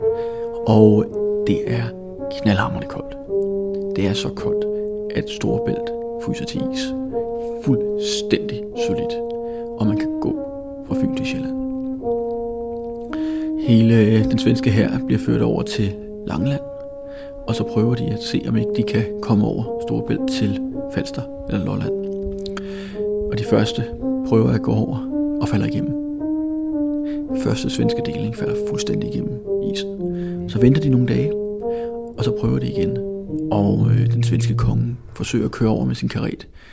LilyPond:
\new Staff \with { instrumentName = "tuba" } { \time 4/4 \tempo 4 = 55 ais4 gis8 fis8 cis'4 g4 | gis4 ais4 c'8 ais8 gis4 | ais4 dis'8 cis'8 c'4 ais4 | dis'8 cis'8 c'4 gis4 cis'4 |
ais4 gis4 ais8 c'8 cis'4 | g4 gis8 ais8 c'4 d'4 | dis'8 d'8 c'8 ais8 gis4 g8 f8 | g8 gis8 ais8 gis8 g8 dis8 ais,4 | }